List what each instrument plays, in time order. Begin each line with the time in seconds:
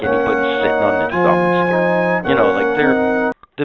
0.00 tuba A#3, trombone C#4, horn C#5, trumpet F#5
0.59 trombone D#4
1.10 tuba F3, trombone F4, horn C5, trumpet G#5
1.70 trombone D#4
2.23 tuba A#3, trombone C#4, horn A#4, trumpet F#5
2.78 tuba C4, trombone D#4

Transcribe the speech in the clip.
anybody's sitting on their thumbs here. You know, like they're the